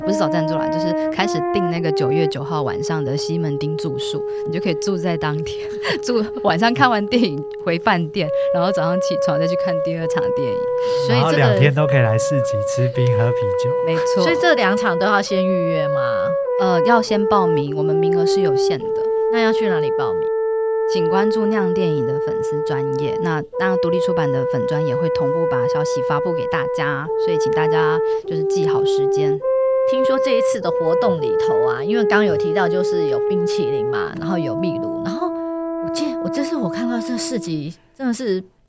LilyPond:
\new Staff \with { instrumentName = "horn" } { \time 4/4 \tempo 4 = 51 dis'4 f'8 g'8 gis'2~ | gis'2. cis''4~ | cis''8 b'4. cis''4 b'4~ | b'4 cis''4 b'8 a'8 g'4 |
a'1 | b'2. a'4 | g'4 c''4 b'8 a'8 gis'4~ | gis'4 e'2. | }